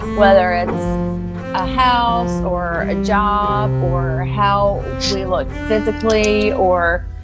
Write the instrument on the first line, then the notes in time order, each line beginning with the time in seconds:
double bass
0.00 A3
0.71 F3
1.40 C4
2.07 F3
2.77 G3
3.45 C3
4.81 C4
5.51 D4
6.19 C4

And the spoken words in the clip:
whether it's a house or a job or how we look physically or